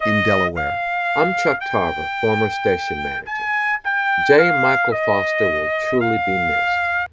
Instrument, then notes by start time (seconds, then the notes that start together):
trumpet
0.00 D#5
0.56 F5
1.60 G5
3.25 G#5
3.84 G5
4.38 F5
4.91 D#5
6.00 F5